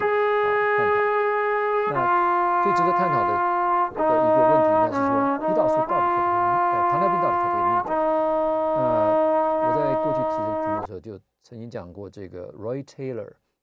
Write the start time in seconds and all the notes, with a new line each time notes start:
0.00 G#4
1.94 F4
3.98 D#4
4.90 C#4
5.40 D#4
5.87 F4
7.87 D#4